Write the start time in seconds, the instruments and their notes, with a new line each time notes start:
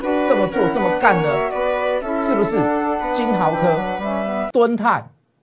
0.00 bassoon D4, saxophone F#4, flute B4, viola B4
0.49 bassoon C#4, saxophone E4, viola A#4, flute F#5
0.76 bassoon B3, saxophone D4, viola B4
1.00 bassoon A#3, saxophone C#4, viola C#5
1.26 saxophone F#4, flute E5
1.50 bassoon B3, viola B4, flute D5
2.00 bassoon C#4, saxophone E4, viola A4, flute E5
2.49 saxophone D4, bassoon D4, flute F#5
2.99 bassoon B3, viola B4
3.52 bassoon E3, flute G5
3.75 bassoon F#3, flute F#5
3.98 bassoon G3, saxophone C#4, flute E5
4.25 saxophone B3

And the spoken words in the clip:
这么做、这么干呢？是不是？金豪科、敦泰。